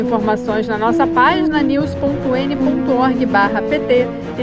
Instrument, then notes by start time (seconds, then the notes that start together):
tuba
0.00 B3
0.86 E4
1.30 D#4
1.69 C#4
2.57 C4
3.42 C#4